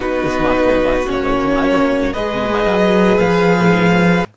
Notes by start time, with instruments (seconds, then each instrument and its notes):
0.00 cello B3, viola D#4, violin F#4 B4
1.06 cello A#3, viola C#4, violin C#5
2.13 cello G#3, viola G#4, violin B4 D#5
2.65 cello F#3
3.19 cello F3, violin F5